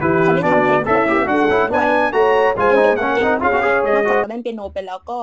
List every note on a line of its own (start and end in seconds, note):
0.00 0.42 E3
0.00 0.41 E4
0.00 0.43 G4
0.00 0.42 B4
0.41 0.85 B3
0.41 0.83 D4
0.41 0.86 F#4
0.41 0.85 D5
0.85 1.27 C#4
0.85 1.29 E4
0.85 1.06 A4
0.85 1.28 E5
1.07 1.26 G4
1.26 1.48 D4
1.26 1.47 F#4
1.26 1.70 A4
1.26 1.70 F#5
1.48 1.69 C#4
1.48 1.69 E4
1.69 2.12 B3
1.69 2.12 D4
1.69 2.13 B4
1.69 2.12 G#5
2.12 2.54 A3
2.12 2.55 F#4
2.12 2.58 C#5
2.12 2.55 A#5
2.56 2.98 G#3
2.56 2.75 F4
2.56 2.99 C5
2.56 2.95 G#5
2.75 2.96 D#4
2.95 3.19 A#3
2.95 3.21 C#4
2.95 3.41 A#4
2.95 3.38 F#5
3.19 3.41 C4
3.19 3.40 D#4
3.40 3.83 C#4
3.40 3.51 F4
3.40 3.62 G#4
3.40 3.84 F5
3.52 3.61 F#4
3.61 4.04 G#4
3.61 4.05 C#5
3.83 4.24 G#3
3.83 4.24 D#5
4.04 4.24 F#4
4.04 4.24 C5